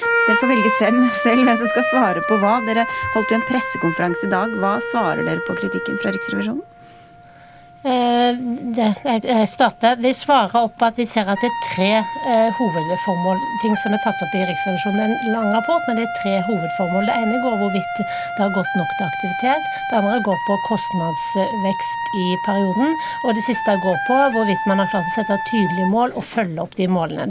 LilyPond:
\new Staff \with { instrumentName = "trumpet" } { \time 4/4 \tempo 4 = 74 ais'8 c''8 d''4 dis''8 d''8 c''4~ | c''4 ais'2. | f''1~ | f''2 ais''2~ |
ais''4 g''2 f''4~ | f''2. g''4~ | g''4 ais''2.~ | ais''4 a''8 g''8 a''2 | }